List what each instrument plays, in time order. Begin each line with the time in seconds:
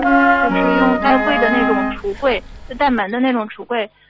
0.00 clarinet C#4, bassoon C#4, oboe F4, flute F5
0.48 bassoon F#3, oboe A#4, flute D#5
1.00 bassoon G#3, clarinet C4, oboe G#4
1.23 clarinet A#3
1.46 clarinet C4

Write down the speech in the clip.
就是用带柜的那种橱柜，就带门的那种橱柜？